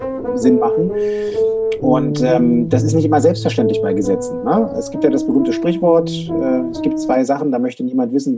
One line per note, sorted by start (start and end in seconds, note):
0.00 0.21 C4
0.23 0.42 B3
0.42 0.87 A3
0.88 1.33 G#3
1.33 1.78 A3
1.81 2.26 D3
2.26 2.70 E3
2.70 3.57 A2
3.57 4.02 A3
4.03 4.48 B3
4.49 4.93 C#4
4.93 5.37 D#4
5.37 5.81 E4
5.81 6.26 E3
6.28 6.73 E4
6.74 7.14 D#4